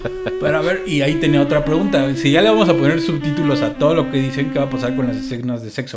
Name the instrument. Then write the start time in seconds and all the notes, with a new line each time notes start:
viola
0.00 F#4
1.09 E4
1.47 D4
1.62 C#4
2.14 E4
3.20 D4
3.74 C4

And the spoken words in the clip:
A ver, y ahí tenía otra pregunta. Si ya le vamos a poner subtítulos a todo lo que dicen, ¿qué va a pasar con las escenas de sexo?